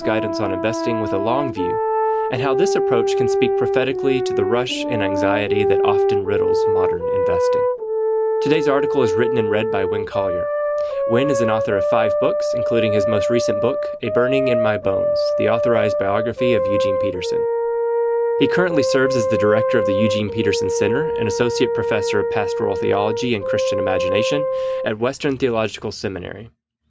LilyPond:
\new Staff \with { instrumentName = "horn" } { \time 4/4 \tempo 4 = 77 e'2 a'4 g'4~ | g'4 fis'4 d'4 g'4 | a'4 b'4 a'2~ | a'4 d''4 cis''4 d''4~ |
d''2 dis''4 d''4~ | d''4 c''4 ais'2 | c''2 ais'2~ | ais'2 c''2 | }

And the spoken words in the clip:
guidance on investing with a long view and how this approach can speak prophetically to the rush and anxiety that often riddles modern investing. Today's article is written and read by Winn Collier. Winn is an author of five books, including his most recent book, A Burning in My Bones, the authorized biography of Eugene Peterson. He currently serves as the director of the Eugene Peterson Center and associate professor of pastoral theology and Christian imagination at Western Theological Seminary.